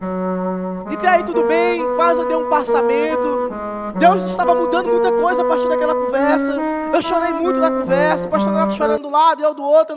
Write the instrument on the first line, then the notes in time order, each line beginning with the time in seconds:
bassoon
0.00 F#3
0.84 G#3
1.33 A#3
1.76 B3
2.66 A#3
3.08 B3
3.49 G#3
3.94 F#3
4.40 B3
4.84 A#3
5.27 B3
6.13 C#4
6.55 D#4
7.02 E4
7.43 C4
7.86 F3
8.33 G3
8.78 A3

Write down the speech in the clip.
E até aí tudo bem, quase deu um passamento. Deus estava mudando muita coisa a partir daquela conversa. Eu chorei muito na conversa, o pastor Renato chorando do lado, eu do outro, eu